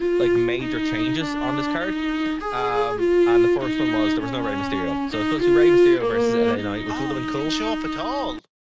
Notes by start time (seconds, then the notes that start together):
0.00 F4
0.61 D#4
1.20 D4
1.79 D#4
2.40 G#4
2.98 F4
3.61 D#4
4.20 C#4
5.12 D#4
5.39 F4
6.01 A#3
6.57 D#4